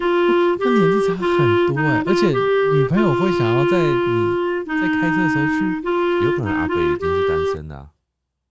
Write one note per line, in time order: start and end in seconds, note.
0.00 0.58 F4
0.58 1.16 G4
1.19 1.74 F4
1.74 2.03 D#4
2.04 2.31 F4
2.31 2.90 G4
2.94 4.65 F4
4.65 5.82 D#4
5.83 6.41 F4
6.43 6.68 D#4
6.68 6.97 F4
6.99 7.57 G4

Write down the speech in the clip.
不，他年纪差很多哎，而且女朋友会想要在你在开车的时候去，有可能阿北已经是单身的、啊，